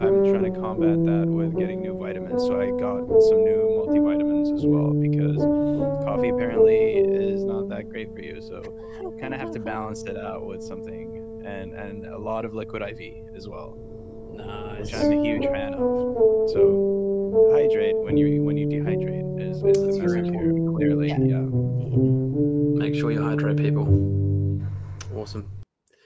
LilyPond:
\new Staff \with { instrumentName = "tuba" } { \time 4/4 \tempo 4 = 78 g8 fis8 e4 fis4 b4 | a4 d'4 d4 d'8 cis'8 | b8 a8 g4 a2~ | a1~ |
a2.~ a8 d'8 | cis'8 b8 a8 g4 a4 d8~ | d8 fis4 g8 f8 e8 d8 c8 | b,8 c8 d2 g,4 | }